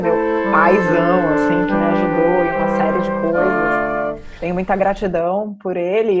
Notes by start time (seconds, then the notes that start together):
0.00 A3 E4 A4 C5
0.43 G3
0.81 F3 D4
1.26 D3
1.67 G3 G4 B4
2.09 F3
2.49 E3 G3 C5
3.31 D3 A3 F4 D5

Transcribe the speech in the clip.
Meu paizão assim que me ajudou em uma série de coisas. Tenho muita gratidão por ele.